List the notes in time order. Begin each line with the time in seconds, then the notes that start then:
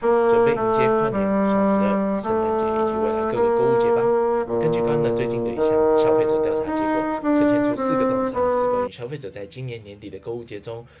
0.02 A#3
0.56 A3
1.11 G3
2.23 A3
3.34 A#3
4.46 A#2
5.55 D#3
6.66 D#4
7.22 D4
7.76 C4
8.33 B3